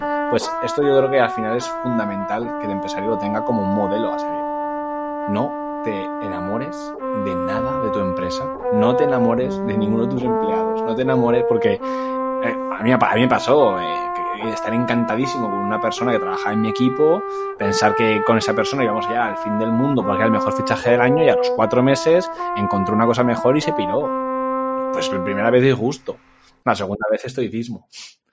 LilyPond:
\new Staff \with { instrumentName = "trombone" } { \time 4/4 \tempo 4 = 75 d'8 e'8 fis'4 e'4 d'4~ | d'1~ | d'8. c'2 b4 g16~ | g8. a4 ais4 c'4~ c'16 |
e'4 f'4 e'4 f'4 | g'2 a'4 g'8 f'8 | e'4 c'4 b4 e'4 | f'4 e'8 d'8 c'2 | }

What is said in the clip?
Pues esto yo creo que al final es fundamental que el empresario lo tenga como un modelo a seguir. No te enamores de nada de tu empresa, no te enamores de ninguno de tus empleados, no te enamores porque eh, a, mí, a, mí, me pasó eh, estar encantadísimo con una persona que trabajaba en mi equipo, pensar que con esa persona íbamos allá al fin del mundo porque era el mejor fichaje del año y a los cuatro meses encontró una cosa mejor y se piró. Pues la primera vez disgusto, la segunda vez estoicismo